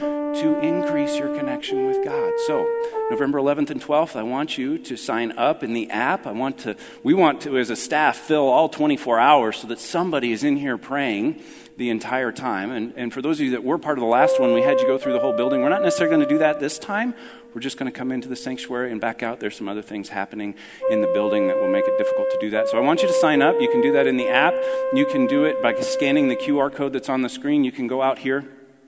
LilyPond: \new Staff \with { instrumentName = "horn" } { \time 4/4 \tempo 4 = 72 d'2 g'8 ais'4 a'8 | ais'1~ | ais'1~ | ais'1~ |
ais'4 c''4 d''2 | ais'1~ | ais'4 c''2 cis''8 c''8 | ais'4 c''2. | }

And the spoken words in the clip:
to increase your connection with God. So, November 11th and 12th, I want you to sign up in the app. I want to, we want to, as a staff, fill all 24 hours so that somebody is in here praying the entire time. And, and for those of you that were part of the last one, we had you go through the whole building. We're not necessarily going to do that this time. We're just going to come into the sanctuary and back out. There's some other things happening in the building that will make it difficult to do that. So I want you to sign up. You can do that in the app. You can do it by scanning the QR code that's on the screen. You can go out here.